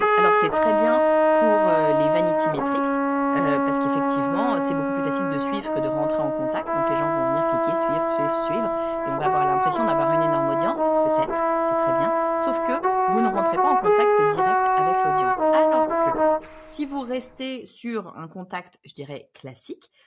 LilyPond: \new Staff \with { instrumentName = "trombone" } { \time 4/4 \tempo 4 = 117 gis'4 dis'2.~ | dis'4 cis'2.~ | cis'2. dis'4~ | dis'4 e'2.~ |
e'2 fis'4 e'4~ | e'4 dis'4 e'2~ | e'4 fis'4 e'8 fis'8 gis'4 | fis'2 dis'4 e'8 dis'8 | }